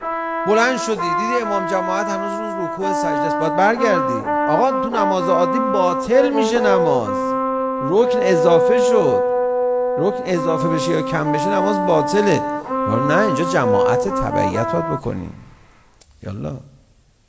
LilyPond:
\new Staff \with { instrumentName = "trombone" } { \time 4/4 \tempo 4 = 128 e'2 f'4 e'4~ | e'2 d'2 | c'4 d'4 c'8 d'8 c'4~ | c'4 b8 a8 b4 c'4~ |
c'4 b2.~ | b2 c'2 | d'2. c'4~ | c'4 b4 c'8 d'8 e'4 | }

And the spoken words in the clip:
بلند شدی دیدی امام جماعت هنوز روز رکوع سجده است. باید برگردی. آقا تو نماز عادی باطل میشه نماز. رکن اضافه شد. رکن اضافه بشه یا کم بشه نماز باطله. نه اینجا جماعت تبعیت باید بکنیم. یالا.